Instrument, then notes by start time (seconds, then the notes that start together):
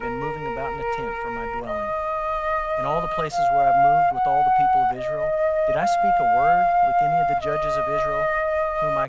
flute
0.00 A#4
1.65 D#5
3.30 F5
4.11 F#5
4.94 D#5
5.76 F5
7.40 D#5